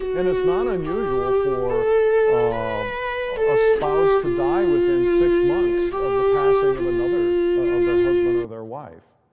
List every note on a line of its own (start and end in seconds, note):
0.00 0.84 F#4
0.85 1.69 G4
1.69 2.51 A4
2.51 3.36 B4
3.36 3.78 A4
3.82 4.23 G4
4.23 5.91 F4
5.91 6.76 G4
6.78 8.45 F4